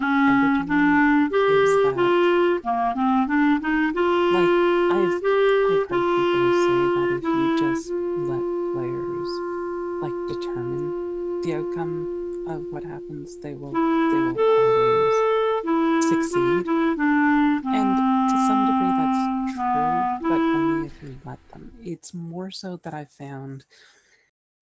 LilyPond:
\new Staff \with { instrumentName = "clarinet" } { \time 4/4 \tempo 4 = 92 cis'4 d'4 g'4 f'4 | ais8 c'8 d'8 dis'8 f'2 | g'4 f'2 e'4 | f'1~ |
f'1~ | f'4 e'4 a'2 | e'4 f'8 e'8 d'4 c'4~ | c'2 b4 e'4 | }